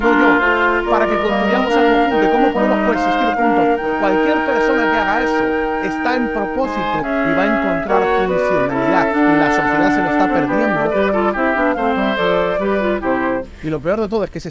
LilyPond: <<
  \new Staff \with { instrumentName = "flute" } { \time 4/4 \tempo 4 = 143 ais'4 c''4 d''4 dis''4 | f''4 g''4 dis''4 f''4~ | f''4 g''2.~ | g''2.~ g''8. gis''16~ |
gis''8. e''2 fis''4 d''16~ | d''8. e''4 fis''2~ fis''16~ | fis''4 d''2 e''4 | f''8 e''8 d''2 c''4 | }
  \new Staff \with { instrumentName = "oboe" } { \time 4/4 f'2 ais'2~ | ais'2. c''4 | ais'1~ | ais'2.~ ais'8. c''16~ |
c''8. gis'2 cis''4 b'16~ | b'8. a'2.~ a'16~ | a'4 g'4 b'8 a'8 g'4 | c''2 b'4 g'4 | }
  \new Staff \with { instrumentName = "clarinet" } { \time 4/4 d'4 f'2 ais8 c'8 | d'4 dis'8 d'8 dis'2 | d'4 dis'2.~ | dis'1~ |
dis'8. cis'2 fis'4~ fis'16~ | fis'8. e'4 d'2~ d'16~ | d'2 g'8 f'8 e'8 d'8 | c'4 a'4 g'8 f'8 e'4 | }
  \new Staff \with { instrumentName = "bassoon" } { \time 4/4 ais4 a4 ais8 gis8 g4 | ais4 dis4 g4 gis4 | ais4 dis2.~ | dis2.~ dis8. gis16~ |
gis8. cis'2 ais4 b16~ | b8. cis'4 d'4~ d'16 d4 | d'8 c'8 b8 a8 g4 c'8 b8 | a8 g8 f4 g4 c4 | }
>>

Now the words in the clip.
no yo? Para que construyamos algo juntos y cómo podemos coexistir juntos. Cualquier persona que haga eso está en propósito y va a encontrar funcionalidad. Y la sociedad se lo está perdiendo. Y lo peor de todo es que se